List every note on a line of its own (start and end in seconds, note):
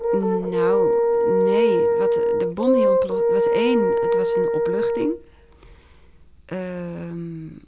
0.00 0.21 A#4
0.21 0.43 A4
0.44 2.56 A#4
2.57 3.08 C5
3.08 5.21 A#4